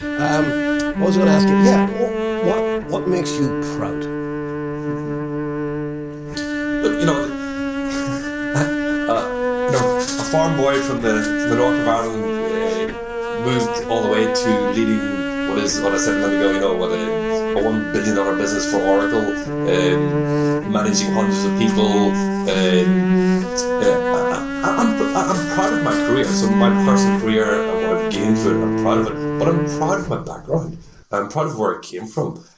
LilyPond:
\new Staff \with { instrumentName = "cello" } { \time 4/4 \tempo 4 = 64 d'4 g4 a4 d4~ | d2~ d8. d'4 cis'16~ | cis'8. d'4 b4 cis'4 d'16~ | d'8. a4 ais4 b4 cis'16~ |
cis'8. d'4 a4 d'4~ d'16~ | d'8. d4~ d16 g2 | fis4 b4 cis'4 d'4 | g4 a4 a,4 d4 | }